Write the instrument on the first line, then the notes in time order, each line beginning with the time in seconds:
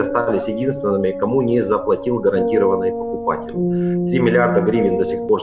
tuba
0.00 C#4
2.35 A#3
3.53 F3
4.72 A#3